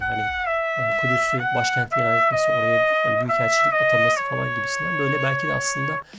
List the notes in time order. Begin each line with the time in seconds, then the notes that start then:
0.00 F#5
0.46 E5
1.38 F#5
1.91 E5
2.31 D#5
3.28 E5
3.71 D#5
4.16 C#5